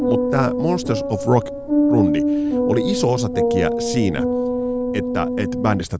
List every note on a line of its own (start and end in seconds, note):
0.00 0.83 B3
0.84 1.67 C#4
1.67 2.50 D4
2.50 3.33 B3
3.33 4.16 A#3
4.16 5.83 B3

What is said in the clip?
mutta tämä Monsters of Rock rundi oli iso osatekijä siinä, että, että bändistä